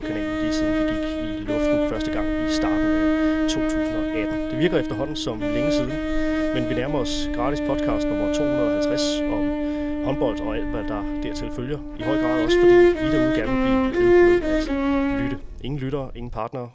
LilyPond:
\new Staff \with { instrumentName = "viola" } { \time 4/4 \tempo 4 = 125 dis'2. d'4 | dis'1~ | dis'2.~ dis'16 d'8.~ | d'16 dis'2 d'4.~ d'16~ |
d'1~ | d'1~ | d'4 dis'4 f'4 dis'4 | c'4 f'4 dis'8 cis'4. | }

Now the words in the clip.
kanalen, lige siden vi gik i luften første gang i starten af 2018. Det virker efterhånden som længe siden, men vi nærmer os gratis podcast nummer 250 om håndbold og alt, hvad der dertil følger. I høj grad også, fordi I derude gerne vil blive ved med at lytte. Ingen lytter, ingen partner